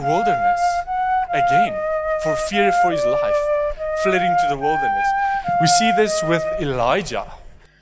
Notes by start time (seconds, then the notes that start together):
0.00 F5
0.84 F#5
1.27 F5
1.66 D#5
2.52 F5
2.90 D5
3.77 D#5
4.13 F5
4.60 G5
5.43 F5
6.02 D#5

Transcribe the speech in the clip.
wilderness again for fear for his life, fled into the wilderness. We see this with Elijah,